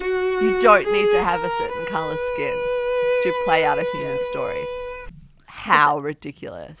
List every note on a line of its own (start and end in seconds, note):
0.00 0.83 F#4
0.83 1.26 G#4
1.26 1.69 A#4
1.69 5.07 B4